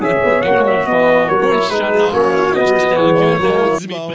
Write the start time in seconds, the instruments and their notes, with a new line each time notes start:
0.00 tuba C#4, trombone G#4, horn C#5, trumpet E5
0.23 tuba B3
0.42 tuba A#3, trombone F#4, trumpet F#5
0.66 trumpet E5
0.85 tuba B3, horn B4, trumpet D#5
1.26 tuba F#3, horn A#4, trumpet C#5
1.49 trombone E4
1.69 tuba G#3, trombone D#4, horn G#4, trumpet B4
2.10 tuba A#3, trombone C#4, horn F#4, trumpet C#5
2.54 trombone B3, tuba B3, trumpet D#5
2.96 tuba E3, horn G#4, trumpet C#5
3.39 tuba F#3, trombone A#3, horn F#4
3.60 horn E4